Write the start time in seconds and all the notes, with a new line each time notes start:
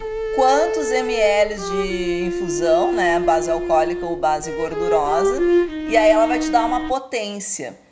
0.00 A4
1.57 G4
1.89 F4
4.43 A#4
4.71 G#4
5.06 G4
5.37 F4
5.68 D#4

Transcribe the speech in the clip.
quantos ml de infusão, né, base alcoólica ou base gordurosa, e aí ela vai te dar uma potência.